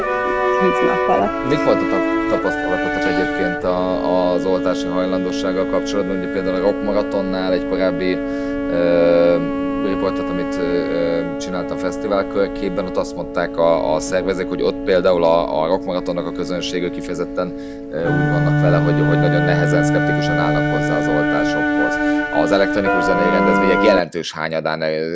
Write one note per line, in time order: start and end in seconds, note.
0.00 1.20 B3
0.00 1.20 F#4
0.00 1.23 B4
0.00 1.21 D5
1.24 2.44 C#4
1.24 2.41 E4
1.24 22.82 A4
1.24 2.44 E5
2.41 3.61 D4
2.41 3.63 D4
2.41 3.62 F#5
3.62 18.03 A3
3.62 18.05 C#4
3.62 18.02 E5
18.04 21.62 D3
18.04 24.00 D4
18.04 22.84 F#5
21.62 22.82 D4
22.82 23.12 B3
22.82 24.00 B4
22.82 24.00 F5
23.13 24.00 G3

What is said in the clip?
tíz nap alatt. Mik volt a tapasztalatotok egyébként a, az oltási hajlandósággal kapcsolatban? Ugye például a Rock Maratonnál egy korábbi riportot, amit csináltam fesztivál körkében, ott azt mondták a, a szervezők, hogy ott például a, a Rock Maratonnak a közönsége kifejezetten úgy vannak vele, hogy, hogy nagyon nehezen, szkeptikusan állnak hozzá az oltásokhoz. Az elektronikus zenei rendezvények jelentős hányadán